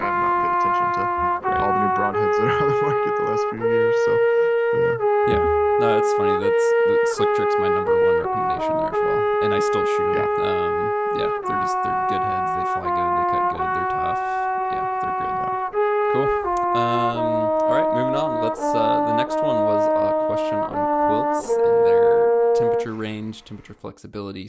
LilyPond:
\new Staff \with { instrumentName = "trombone" } { \time 4/4 \tempo 4 = 84 f'2 fis'4 gis'4~ | gis'4 ais'2 gis'4~ | gis'4 ais'4 gis'4 ais'8 fis'8 | dis'8 gis'2.~ gis'8 |
fis'2 f'4 fis'4~ | fis'2 gis'4 f'4 | dis'2 d'4 dis'4~ | dis'4 d'4 ais2 | }